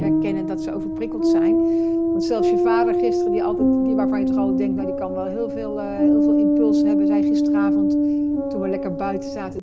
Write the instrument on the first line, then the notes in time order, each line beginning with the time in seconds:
tuba
0.00 D#4
1.18 E4
2.37 F4
3.58 C4
4.77 C#4
5.97 D4
8.34 C#4